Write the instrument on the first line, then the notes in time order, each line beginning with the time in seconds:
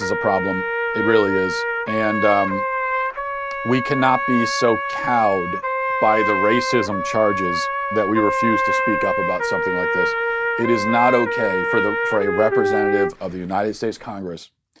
trumpet
0.00 A#4
1.86 C#5
2.49 C5
3.15 C#5
5.62 C5
6.90 C#5
8.15 C5
9.39 A#4
10.63 C5
11.25 A#4
12.19 G#4
12.51 G4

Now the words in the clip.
is a problem. It really is. And um, we cannot be so cowed by the racism charges that we refuse to speak up about something like this. It is not okay for the for a representative of the United States Congress